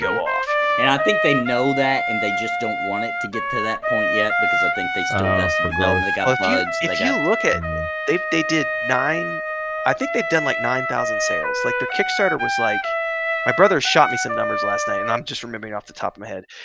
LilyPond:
\new Staff \with { instrumentName = "trumpet" } { \time 4/4 \tempo 4 = 126 ais'8 c''8 d''4 dis''4 f''4~ | f''2. cis''4 | dis''4 f''4 fis''4 dis''4 | gis''4 fis''4 e''2 |
dis''1~ | dis''4 e''2 dis''4 | b'4 fis''4 g''4 e''4~ | e''4 fis''4 d''2 | }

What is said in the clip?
go off And I think they know that, and they just don't want it to get to that point yet because I think they still Oh, got some for development. They got well, if you if you look at Mm. they they did nine i think they've done like 9000 sales like their kickstarter was like my brother shot me some numbers last night and i'm just remembering off the top of my head